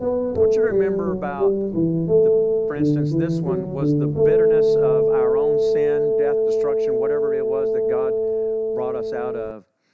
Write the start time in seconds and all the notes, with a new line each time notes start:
0.00 B3
0.35 A3
0.70 G3
1.04 F#3
1.38 G3
1.73 E3
2.07 A3
2.76 D3
3.10 E3
3.46 F#3
3.79 D3
4.15 A3